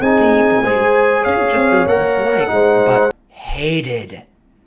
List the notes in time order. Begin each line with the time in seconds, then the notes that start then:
0.00 C4 D#4 G#4 G#5
0.62 G#3 G#4 C5
1.20 C#4 C#5 F5
1.54 C4
1.86 A#3 A#4 F#5
2.47 G#3 D#4 C5